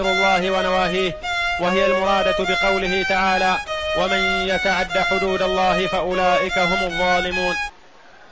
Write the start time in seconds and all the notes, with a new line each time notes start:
0.03 F5
0.40 D#5
1.22 F5
1.63 C#5
2.04 D#5
2.43 F5
2.83 G5
3.25 G#5
3.66 D#5
4.06 F5
4.47 F#5
4.89 F5
5.26 D#5
6.11 C#5
6.48 F5
6.89 F#5
7.31 G#5